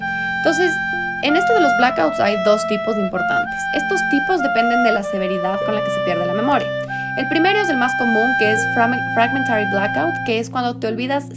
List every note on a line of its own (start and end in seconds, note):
0.00 1.24 G5
1.27 1.87 F5
1.87 3.12 E5
3.14 3.44 F5
3.44 4.37 G5
4.37 5.00 F5
5.01 6.87 D5
6.87 10.31 G5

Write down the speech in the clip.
Entonces, en esto de los blackouts hay dos tipos importantes. Estos tipos dependen de la severidad con la que se pierde la memoria. El primero es el más común, que es fragmentary blackout, que es cuando te olvidas